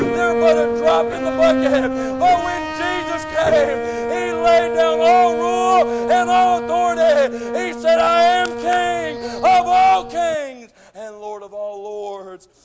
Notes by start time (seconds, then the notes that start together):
0.00 A#3
1.13 C4
2.31 D#4
3.48 A#3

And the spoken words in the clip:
They're but a drop in the bucket. But when Jesus came, he laid down all rule and all authority. He said, I am king of all kings and Lord of all lords.